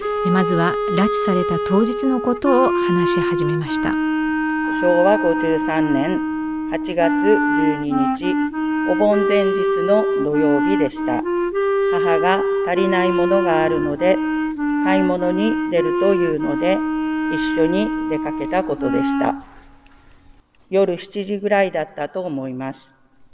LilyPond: \new Staff \with { instrumentName = "clarinet" } { \time 4/4 \tempo 4 = 99 gis'1 | f'2 dis'2~ | dis'2.~ dis'8 d'8~ | d'4 c'8 d'8 dis'4 g'4~ |
g'4 d'4 dis'8 f'8 g'4~ | g'4 f'2 dis'4 | d'4 dis'4 f'4 dis'4~ | dis'2. cis'4 | }